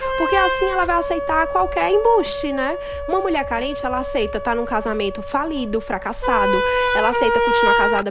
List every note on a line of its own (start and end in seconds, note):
0.00 0.88 C5
0.88 6.22 C#5
6.22 7.12 B4
7.12 8.01 A#4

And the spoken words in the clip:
Porque assim ela vai aceitar qualquer embuste, né? Uma mulher carente, ela aceita estar tá num casamento falido, fracassado. Ela aceita continuar casada